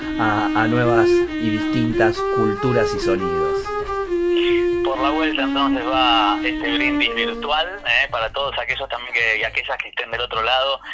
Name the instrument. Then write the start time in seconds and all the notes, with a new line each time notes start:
viola
0.00 D#4
0.84 F4
1.27 D#4
1.92 F4
2.15 G4
2.56 G#4
3.02 F4
3.19 G4
3.64 G#4
3.87 G4
4.07 F4
4.94 D#4
5.35 C#4
5.78 D#4
6.63 D4
7.05 A#3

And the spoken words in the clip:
a, a nuevas y distintas culturas y sonidos. Por la vuelta entonces va este brindis virtual ¿eh? para todos aquellos también que, y aquellas que estén del otro lado